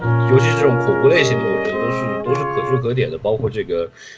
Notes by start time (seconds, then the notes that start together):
0.00 A#2 C#4 F4 A#4
0.57 A#3
0.85 G#3
1.12 G3 A#4 D#5
1.70 G#3 C4 G#4
2.24 C#3 F4 C#5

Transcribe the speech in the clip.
尤其是这种恐怖类型的，我觉得都是都是可圈可点的。包括这个